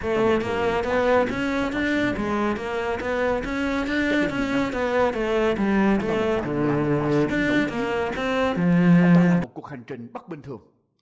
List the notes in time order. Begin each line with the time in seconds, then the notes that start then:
0.01 A3
0.41 A#3
0.84 B3
1.29 C#4
1.72 D4
2.16 G#3
2.56 A#3
3.00 B3
3.44 C#4
3.86 D4
4.29 C#4
4.72 B3
5.13 A3
5.57 G3
6.00 A3
6.44 D3
7.29 D4
7.68 A#3
8.16 C4
8.56 F3